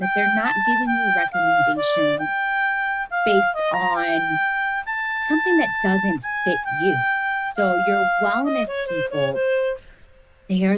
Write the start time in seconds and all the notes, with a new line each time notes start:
0.00 G5
0.43 A5
0.86 G5
1.32 F5
1.76 D5
2.18 G5
3.10 F5
3.54 D#5
3.73 A#5
3.95 G5
4.85 A5
6.22 G#5
6.64 G5
7.55 F5
8.43 D#5
8.67 C#5
8.86 C5
9.10 C#5
9.33 C5